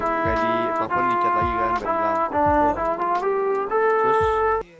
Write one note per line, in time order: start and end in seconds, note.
0.00 0.89 E4
0.89 1.81 F4
1.84 2.30 E4
2.32 2.76 D4
2.76 2.98 E4
2.98 3.21 F4
3.21 3.68 G4
3.69 4.62 A4